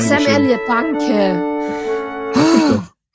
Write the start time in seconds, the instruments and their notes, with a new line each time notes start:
0.00 tuba C#4, trombone E4, horn A4, trumpet E5
0.91 tuba D4, trombone D4, trumpet F#5
1.83 tuba A3, trombone C#4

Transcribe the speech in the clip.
Sam Elliott, danke. Oh.